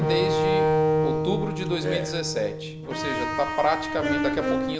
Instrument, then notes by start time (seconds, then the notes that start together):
double bass
0.00 D#3
2.90 D#4
4.01 D4
4.38 C4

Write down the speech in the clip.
desde outubro de 2017, é. ou seja, está praticamente, daqui a pouquinho